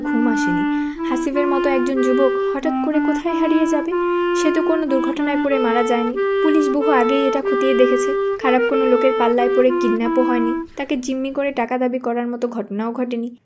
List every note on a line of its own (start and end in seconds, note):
0.00 0.95 D4
0.95 1.27 E4
1.32 1.92 F4
1.92 2.57 G4
2.60 2.88 C4
2.88 3.21 D4
3.25 3.88 E4
3.88 4.84 F4
4.85 5.15 E4
5.15 5.47 D4
5.48 6.12 A4
6.13 6.77 G4
6.77 7.42 A4
7.42 8.38 G4
8.40 8.56 A4
8.56 8.70 A#4
8.70 9.35 A4
9.37 9.66 G4
9.66 9.98 F4
10.00 10.65 E4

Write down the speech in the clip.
ঘুম আসেনি। হাসিবের মতো একজন যুবক হঠাৎ করে কোথায় হারিয়ে যাবে? সে তো কোনো দুর্ঘটনায় পড়ে মারা যায়নি। পুলিশ বহু আগেই এটা খতিয়ে দেখেছে। খারাপ কোনো লোকের পাল্লায় পড়ে কিডন্যাপও হয়নি। তাকে জিম্মি করে টাকা দাবি করার মতো ঘটনাও ঘটেনি।